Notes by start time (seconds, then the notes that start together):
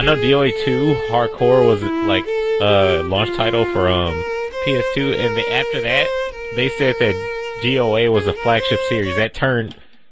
0.00 G#4
0.45 A4
1.38 G#4
1.81 E4
2.25 A4
2.66 G4
3.15 F4
4.05 A#4
4.52 C5
4.96 A#4
5.87 C5
6.31 A#4
8.12 G#4
8.35 A#4
8.56 C5
9.03 C#5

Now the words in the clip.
I know DOA two hardcore was like a launch title for um PS2, and after that they said that DOA was a flagship series. That turned